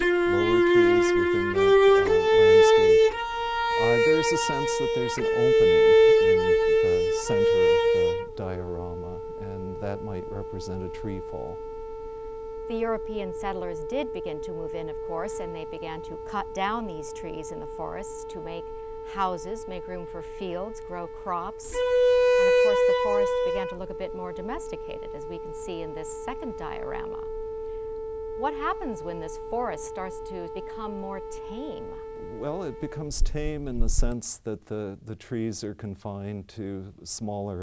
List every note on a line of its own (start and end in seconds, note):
0.00 1.54 F4
1.54 2.05 G4
2.07 3.11 A4
3.11 5.18 A#4
5.19 7.24 A4
7.24 8.27 A#4
8.27 21.71 A4
21.72 23.76 B4
23.76 33.08 A4